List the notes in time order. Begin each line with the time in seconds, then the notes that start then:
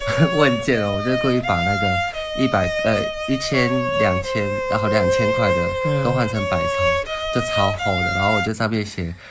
0.00 C#5
0.72 D#5
1.42 F5
2.13 D#5
3.53 C#5
4.24 C5
6.34 C#5
7.06 D#5
7.78 F5